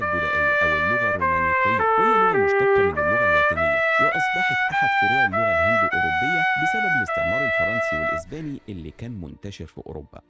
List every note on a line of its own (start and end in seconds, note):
0.00 1.18 D5
1.20 1.79 C5
1.79 2.33 A4
2.33 2.92 G4
2.96 3.55 D5
3.56 4.12 E5
4.12 4.71 F#5
4.71 5.30 G5
5.31 5.90 E5
5.90 7.07 F#5
7.07 8.24 E5